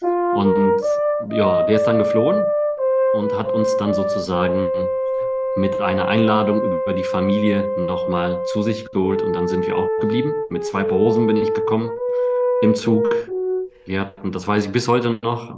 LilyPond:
\new Staff \with { instrumentName = "horn" } { \time 4/4 \tempo 4 = 140 f'4 ais'4 d''4 dis''4 | d''2~ d''8 c''4 b'8 | c''4 d''4 c''2~ | c''1~ |
c''1~ | c''4 a'2.~ | a'8 gis'8 a'2~ a'8 ais'8 | b'2 ais'4 fis'4 | }